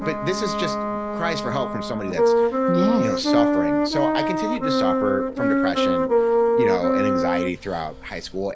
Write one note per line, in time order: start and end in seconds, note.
0.00 2.14 G#3
2.16 2.50 A#3
2.50 3.21 C4
3.23 3.90 D4
3.90 4.59 D#4
4.59 5.31 C4
5.36 5.71 C#4
5.73 6.08 C4
6.08 6.80 A#3
6.80 7.52 C4